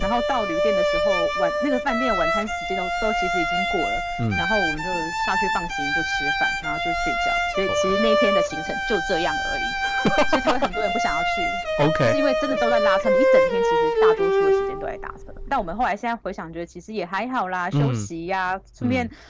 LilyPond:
\new Staff \with { instrumentName = "violin" } { \time 4/4 \tempo 4 = 129 d''1 | e''4~ e''16 f''2~ f''8.~ | f''4~ f''16 g''4 a''4.~ a''16~ | a''16 g''2 f''4.~ f''16~ |
f''16 d''2 g''4.~ g''16~ | g''2. f''4~ | f''4 dis''2 d''4 | c''4 ais'4 a'8 g'4. | }